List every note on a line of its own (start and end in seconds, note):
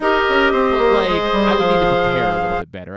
0.00 0.25 D#4
0.00 1.06 G4
0.00 0.52 A#4
0.00 1.58 D#5
0.29 0.52 C#4
0.52 0.77 C4
0.52 2.62 C5
0.77 1.04 A#3
1.04 1.31 G#3
1.04 2.62 G#4
1.32 1.58 G3
1.58 2.62 F3
1.58 2.62 F5